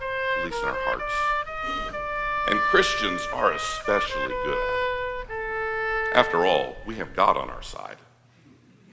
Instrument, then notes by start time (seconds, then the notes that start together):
oboe
0.00 C5
0.50 A#4
0.72 C5
0.98 D5
1.45 D#5
1.92 D5
3.36 D#5
3.83 D5
4.09 C5
4.29 B4
5.28 A4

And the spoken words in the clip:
at least in our hearts. And Christians are especially good at it. After all, we have God on our side.